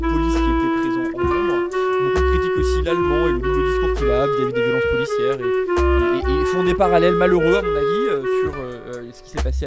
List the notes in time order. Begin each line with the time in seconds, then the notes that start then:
0.00 E4
1.15 F4
1.69 F#4
2.86 F4
3.40 F#4
3.96 G#4
4.51 A#4
5.07 G#4
5.39 F#4
5.66 F4
6.21 F#4
6.80 G#4
7.36 A#4
7.62 G#4
8.20 F#4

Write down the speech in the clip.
police qui était présente en nombre. Beaucoup critiquent aussi l'allemand et le double discours qu'il a vis-à-vis des violences policières et, font des parallèles malheureux, à mon avis, euh, sur euh, euh, ce qui s'est passé